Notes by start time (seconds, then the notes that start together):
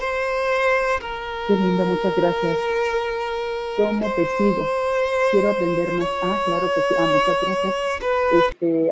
0.00 C5
1.00 A#4
4.02 C5
6.00 C#5
8.01 B4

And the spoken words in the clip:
Qué lindo, muchas gracias. ¿Cómo te sigo? Quiero aprender más. Ah, claro que sí. Ah, muchas gracias. Este,